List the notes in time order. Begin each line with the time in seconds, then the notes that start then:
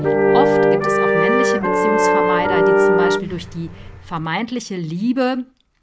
0.00 G3 A#3 D4 G4
0.80 G4 A#4 D5
1.60 F#3 D4 A4 C5
2.43 G3 G4 A#4